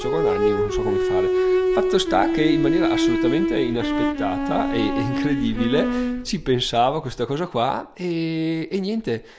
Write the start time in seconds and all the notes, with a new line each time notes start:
0.00 G#4
0.69 F#4
2.05 E4
3.80 D4
4.14 C#4
5.56 B3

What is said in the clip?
ho guadagni non so come fare. Fatto sta che in maniera assolutamente inaspettata e, incredibile ci pensavo a questa cosa qua e, e niente,